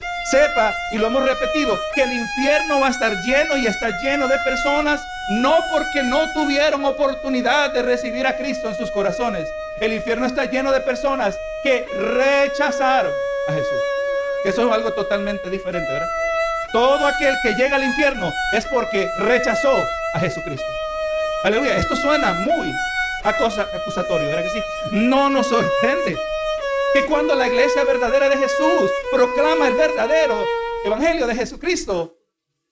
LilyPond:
\new Staff \with { instrumentName = "violin" } { \time 4/4 \tempo 4 = 62 f''4 dis''4 gis''4 fis''4 | f''4 fis''2 dis''4~ | dis''1~ | dis''16 cis''2.~ cis''8.~ |
cis''16 e''4 fis''4 gis''8 fis''8 e''8.~ | e''4~ e''16 dis''4 e''4 fis''8. | e''16 dis''4.~ dis''16 cis''4 dis''8 cis''8 | b'4 cis''4 b'4 ais'4 | }